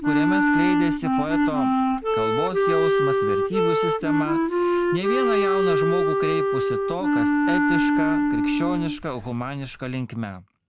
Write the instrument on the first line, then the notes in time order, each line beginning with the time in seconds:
clarinet
0.00 D4
1.00 C4
1.26 D4
1.49 C4
2.01 A4
2.52 G4
3.50 A4
4.01 D4
4.25 E4
4.48 F4
5.00 G4
6.99 D4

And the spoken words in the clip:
kuriame skleidėsi poeto kalbos jausmas, vertybių sistema, ne vieną jauną žmogų kreipusi to, kas etiška, krikščioniška, humaniška linkme.